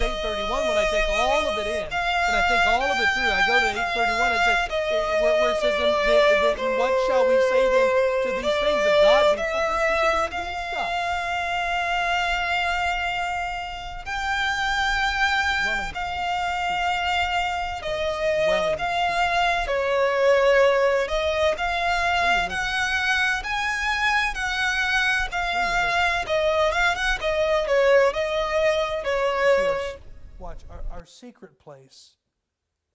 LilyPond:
\new Staff \with { instrumentName = "violin" } { \time 4/4 \tempo 4 = 64 dis''2 f''4 g''4 | f''4 dis''4 d''4 c''4~ | c''4 d''4 e''4 f''4~ | f''2. g''4~ |
g''4 f''2 dis''4 | f''4 cis''4. dis''8 f''4 | fis''4 gis''4 fis''4 f''4 | dis''8 f''16 fis''16 dis''8 cis''8 dis''4 cis''4 | }